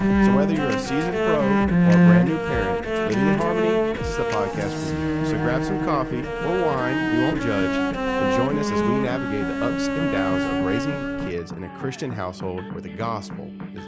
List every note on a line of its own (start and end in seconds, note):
0.00 0.55 G3
0.57 0.85 C4
0.86 1.12 A#3
1.12 1.39 A3
1.39 1.67 G3
1.70 2.27 F3
2.27 2.83 A#3
2.84 3.12 A3
3.12 3.38 G3
3.38 3.95 A3
3.97 4.53 A#3
4.54 6.23 D#3
6.23 6.78 A#3
6.78 7.35 D#4
7.38 7.94 C#4
7.94 8.50 C4
8.50 9.06 G#3
9.06 11.31 C#4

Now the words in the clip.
So, whether you're a seasoned pro or a brand new parent, living in harmony, this is the podcast for you. So, grab some coffee or wine, we won't judge, and join us as we navigate the ups and downs of raising kids in a Christian household where the gospel is